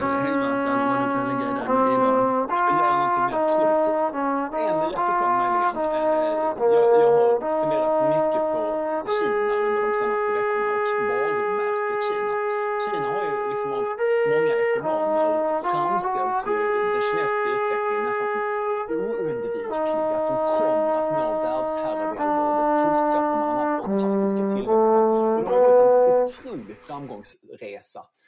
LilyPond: \new Staff \with { instrumentName = "trombone" } { \time 4/4 \tempo 4 = 73 cis'2 c'4 f'4 | dis'4 cis'8 dis'8 f'4 dis'4 | ais4 dis'2 gis'4~ | gis'1~ |
gis'4 ais'4 dis'4 f'8 fis'8 | gis'2. ais'4 | dis'2. d'4~ | d'4 g4 a4 b4 | }